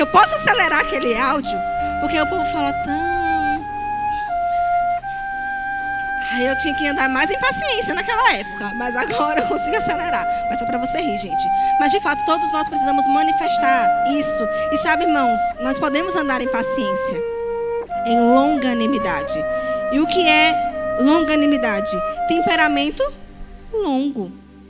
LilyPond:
\new Staff \with { instrumentName = "flute" } { \time 4/4 \tempo 4 = 84 dis''2 f''2 | g''4 gis''4 f''4 g''4~ | g''2.~ g''8. gis''16~ | gis''8. f''2. g''16~ |
g''8. gis''4 g''4 f''4 dis''16~ | dis''8. f''4 dis''16 cis''4 c''4 | ais'4 f''4 cis''4 dis''4 | f''4 dis''2 f''4 | }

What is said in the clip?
eu posso acelerar aquele áudio, porque o povo fala tão Aí eu tinha que andar mais em paciência naquela época, mas agora eu consigo acelerar. Mas só para você rir, gente. Mas de fato, todos nós precisamos manifestar isso. E sabe, irmãos, nós podemos andar em paciência, em longanimidade. E o que é longanimidade? Temperamento longo,